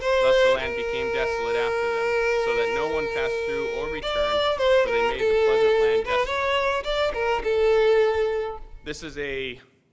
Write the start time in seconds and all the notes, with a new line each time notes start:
0.00 C5
0.59 A#4
4.02 D5
4.58 C5
4.86 A#4
5.18 A4
6.04 B4
6.26 C#5
6.83 D5
7.14 A#4
7.44 A4